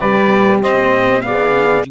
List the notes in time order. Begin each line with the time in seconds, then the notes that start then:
0.00 G3 G4 B4 D5
0.62 C4 C5 D#5
1.21 B3 G#4 D5 F5